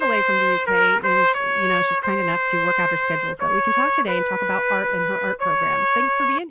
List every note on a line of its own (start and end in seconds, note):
0.00 0.66 C5
0.66 1.00 A#4
1.03 1.34 C5
1.34 2.01 C#5
2.03 3.37 C5
3.39 4.06 C#5
4.07 5.39 B4
5.39 6.39 C#5